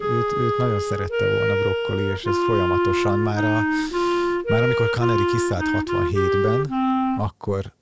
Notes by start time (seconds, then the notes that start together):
0.00 G#4
1.09 A#4
2.23 F4
3.33 D#4
3.89 F4
4.44 A#4
4.98 F4
5.56 D#4
5.85 F4
6.12 G4
6.67 C4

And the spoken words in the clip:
őt, őt nagyon szerette volna Broccoli, és ez folyamatosan már a már amikor Connery kiszállt 67-ben, akkor,